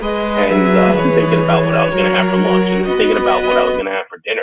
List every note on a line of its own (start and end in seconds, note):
0.00 0.48 G#3
0.00 1.90 G#4
0.00 1.90 B4
0.00 0.49 D#5
0.49 0.96 F#3
0.49 0.96 E5
0.96 1.91 E3
0.96 2.84 C#5
1.90 2.85 F#3
1.90 3.81 F#4
1.90 2.86 A#4
2.84 3.81 B3
2.84 3.81 B4
2.84 3.79 D#5